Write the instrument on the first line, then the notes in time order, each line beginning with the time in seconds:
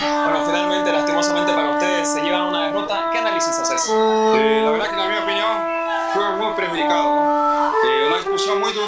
trombone
0.00 D4
2.91 E4
3.85 A3
4.83 E4
6.77 D4
7.72 A4
8.24 G4